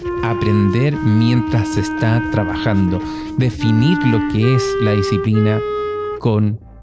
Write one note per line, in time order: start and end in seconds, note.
0.00 0.88 F4
0.88 3.53 D#4
3.56 4.39 D4
4.39 5.27 G4
5.31 6.19 G#4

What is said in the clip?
Aprender mientras se está trabajando, definir lo que es la disciplina con